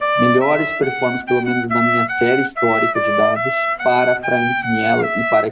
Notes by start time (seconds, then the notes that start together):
0.00 D5
0.40 E5
0.82 F#5
1.26 G5
1.45 F#5
1.69 E5
2.08 F#5
2.55 E5
2.94 D5
3.35 E5
3.78 F#5
4.22 G5
4.63 F#5
5.02 E5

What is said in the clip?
melhores performances, pelo menos na minha série histórica de dados, para franquiniela e para a